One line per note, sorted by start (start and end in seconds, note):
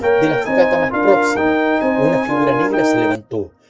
0.00 0.45 A#3
0.00 0.45 A#4
0.00 0.45 C#5
0.00 0.45 G5
0.45 0.91 C4
0.45 0.90 D#4
0.45 0.92 C5
0.45 0.90 G#5
0.90 1.34 D4
0.90 1.35 F4
0.90 1.81 A#4
0.90 1.36 F5
1.34 1.80 D#4
1.34 2.27 D#4
1.34 1.80 G5
1.80 2.27 C4
1.80 2.26 C5
1.80 2.70 G#5
2.28 2.72 D4
2.28 2.70 F4
2.28 3.15 A#4
2.70 3.15 D#4
2.70 3.15 G5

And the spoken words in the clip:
de la fogata más próxima. Una figura negra se levantó,